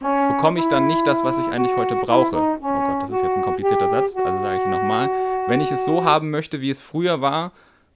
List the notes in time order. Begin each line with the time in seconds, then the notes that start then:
0.01 C#4
0.54 E4
1.54 F#4
2.06 E4
2.31 D#4
2.59 C#4
3.08 F#4
3.58 G4
4.10 F#4